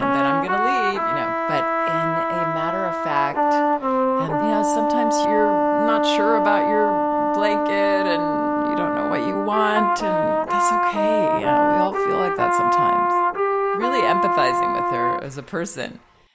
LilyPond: \new Staff \with { instrumentName = "trombone" } { \time 4/4 \tempo 4 = 126 cis'4 fis'4 e'2~ | e'2. d'4 | c'4 d'2.~ | d'1~ |
d'1 | g'8 f'8 dis'4 f'4 dis'4 | d'4 g'4 f'2 | g'4 f'2. | }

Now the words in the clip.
and then I'm going to leave, you know, but in a matter of fact, and, you know, sometimes you're not sure about your blanket and you don't know what you want, and that's okay. Know, we all feel like that sometimes. Really empathizing with her as a person